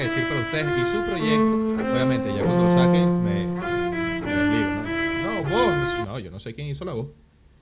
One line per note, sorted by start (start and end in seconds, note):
0.00 0.60 E4
0.60 1.19 F4
1.19 1.80 A3
1.80 2.41 C4
2.44 3.62 F3
3.62 3.92 F4
3.92 4.22 E4
4.25 4.84 D4
4.84 5.45 E4
5.46 6.04 F4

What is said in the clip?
decir para ustedes y su proyecto. Obviamente, ya cuando lo saquen, me, me, me- me desligo, ¿no? No, vos, no, yo no sé quién hizo la voz.